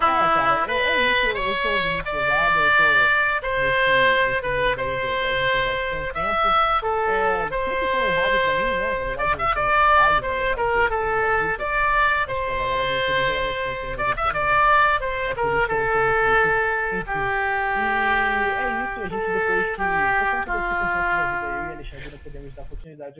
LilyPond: \new Staff \with { instrumentName = "oboe" } { \time 4/4 \tempo 4 = 88 e'4 b'4 cis''4 d''4~ | d''4 c''4. b'8 c''4~ | c''4 e''4 a'4 c''4~ | c''4. d''16 e''16 d''4 c''8 ais'8 |
a'4 d''4 c''2~ | c''8 d''16 e''16 d''4 c''8 ais'8 a'4~ | a'4 g'2. | a'4 g'4 f'2 | }